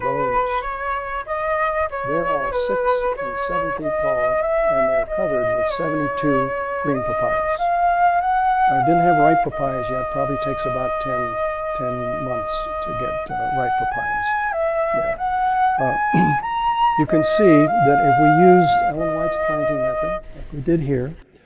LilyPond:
\new Staff \with { instrumentName = "flute" } { \time 4/4 \tempo 4 = 95 b'4 cis''4 dis''4 cis''4 | b'4 cis''4 dis''4 e''4 | dis''4 cis''2 dis''4 | f''4 fis''4 f''4 dis''4~ |
dis''1~ | dis''4 fis''4 gis''4 e''4 | fis''4 gis''4 ais''4 dis''4 | f''2 dis''2 | }